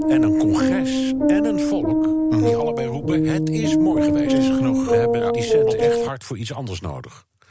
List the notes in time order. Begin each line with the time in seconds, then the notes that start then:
0.00 D#4
0.58 C4
1.20 D4
1.83 D#4
2.41 A#3
3.03 D#3
3.63 D#4
3.95 D4
4.25 C4
4.86 A#3
5.47 A3
5.78 A#3